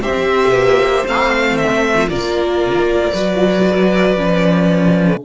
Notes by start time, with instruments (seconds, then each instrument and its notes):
0.00 cello C4, viola G4, violin C5 E5
0.52 cello A#3
1.05 cello A3, viola C4, violin F5
1.56 violin E5
2.07 cello A#3, viola F4, violin A#4 D5
3.13 cello F#3, viola F#4, violin B4
4.16 cello F3, viola C#4